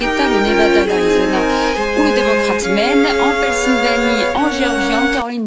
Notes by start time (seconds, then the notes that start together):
0.00 D#4 G4 A#4 G5
0.45 C#4 F4
0.84 C4 D#4 G#4 G#5
1.33 A#4
1.73 G#3 G#4 C5
2.61 C#4 C#5 F5
3.47 B3
4.36 A#3 C#4 F#5